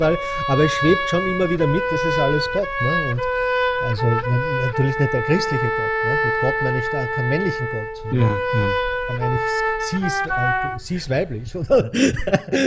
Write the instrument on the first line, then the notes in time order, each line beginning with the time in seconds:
oboe
0.00 C#5
1.58 B4
2.62 C#5
3.17 B4
3.97 A4
4.22 B4
4.72 A4
8.17 B4
9.20 A4
10.01 G4
10.28 F#4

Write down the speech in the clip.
all, aber es schwebt schon immer wieder mit, das ist alles Gott, ne? Und also natürlich nicht der christliche Gott, ne? Mit Gott meine ich da keinen männlichen Gott. Ja, ja. Da meine ich, sie ist, äh, sie ist weiblich, oder?